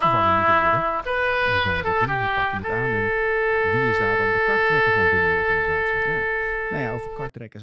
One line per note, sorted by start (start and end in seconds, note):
0.00 1.02 E4
1.05 1.84 B4
1.84 2.07 A4
2.07 2.59 G4
2.63 7.29 A4